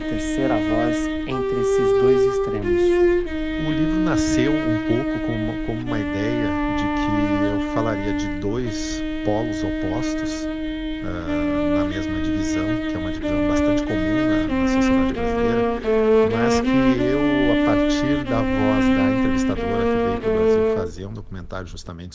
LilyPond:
\new Staff \with { instrumentName = "viola" } { \time 4/4 \tempo 4 = 92 dis'2 g'2 | f'4 dis'2.~ | dis'4 d'2.~ | d'4~ d'16 dis'2~ dis'8.~ |
dis'4~ dis'16 d'4 dis'4.~ dis'16~ | dis'16 d'4 dis'4 c'4 ais8.~ | ais16 a8. ais8 c'8 d'2 | c'2 ais4 a4 | }